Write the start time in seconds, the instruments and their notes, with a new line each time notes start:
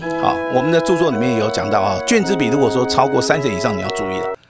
0.00 trombone E4, tuba E4, horn B4, trumpet G#5
1.10 tuba A#3, horn C#5, trumpet F#5
2.21 tuba C4, trombone D#4, horn G#4
3.29 tuba C#4, trombone E4, trumpet E5
3.84 trombone F#4, horn A#4